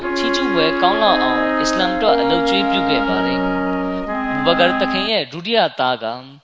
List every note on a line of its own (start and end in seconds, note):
0.00 1.02 C#4
0.00 1.02 F4
0.00 2.05 G#4
0.00 1.04 C#5
1.02 2.04 C4
1.02 2.06 D#4
1.02 1.78 D#5
1.78 3.06 F5
2.04 2.55 A#3
2.04 4.08 C#4
2.04 4.07 A#4
2.57 3.07 G#3
3.07 4.06 F#3
3.07 5.10 D#5
4.06 5.07 G#3
4.06 5.09 C4
4.06 5.08 G#4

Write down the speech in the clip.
ချီးကျူးပွဲကောင်းလောက်အောင်အစ္စလမ်အတွက်အလုပ်ကျွေးပြုခဲ့ပါတယ်။အဘူဘကာတခင်ရဲ့ဒုတိယသားက